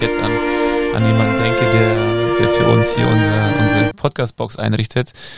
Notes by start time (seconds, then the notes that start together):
0.00 A#3 D4 F4 A#4
0.97 A3 C4 C5 F5
1.47 F4
1.95 A#3 A#4 D5
2.95 D#3 D#4 G5
3.44 D4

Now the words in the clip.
jetzt an, an jemanden denke, der, der für uns hier unser, unsere Podcast-Box einrichtet,